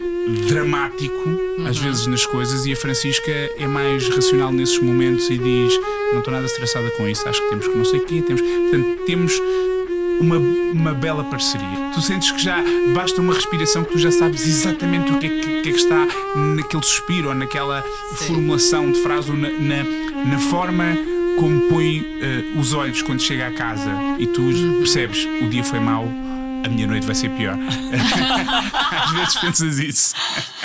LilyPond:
\new Staff \with { instrumentName = "viola" } { \time 4/4 \tempo 4 = 67 f'4 fis'4 gis'4 ais'4 | gis'8 fis'8 f'4 fis'8 gis'8 ais'4 | gis'8 fis'8 f'4 fis'4 f'4 | cis'2 f'8 fis'8 gis'8 f'8 |
dis'8 cis'8 dis'8 f'8 g'8 gis'4.~ | gis'8 f'4 dis'4 cis'8 dis'8 f'8~ | f'8 dis'2 cis'8 f'4 | dis'8 cis'8 c'2. | }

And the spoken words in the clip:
dramático às vezes nas coisas e a Francisca é mais racional nesses momentos e diz não estou nada estressada com isso acho que temos que não sei o quê temos portanto temos uma, uma bela parceria. Tu sentes que já basta uma respiração que tu já sabes exatamente o que é que, que, é que está naquele suspiro ou naquela formulação de frase ou na, na, na forma como põe eh, os olhos quando chega à casa e tu percebes o dia foi mau, a minha noite vai ser pior. Às vezes pensas isso.